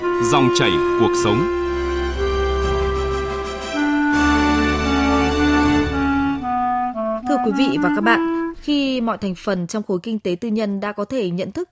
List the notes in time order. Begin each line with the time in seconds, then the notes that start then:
0.00 F4
2.14 G4
3.72 D4
4.80 C#4
5.34 D4
5.88 C#4
6.39 B3
6.93 A3
7.22 B3
7.48 C#4
7.74 D4
7.99 E4